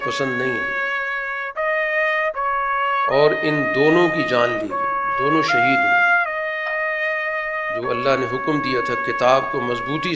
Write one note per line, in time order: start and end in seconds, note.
0.00 1.54 C#5
1.55 2.33 D#5
2.34 3.10 C#5
3.10 4.65 D#5
4.70 5.47 C#5
5.47 6.25 F5
6.26 7.81 D#5
7.83 10.14 C#5